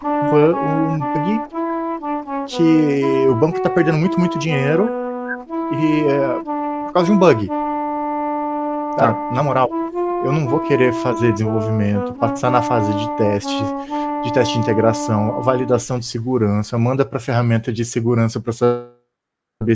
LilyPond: \new Staff \with { instrumentName = "saxophone" } { \time 4/4 \tempo 4 = 121 d'4 cis'4 d'4 e'4 | d'8 cis'8 b4 e'4 fis'4 | e'4 b2 e'4~ | e'4 d'4 e'4 d'4~ |
d'2.~ d'8 e'8 | f'4 e'2 a4 | b8 cis'8 d'2 cis'4 | d'1 | }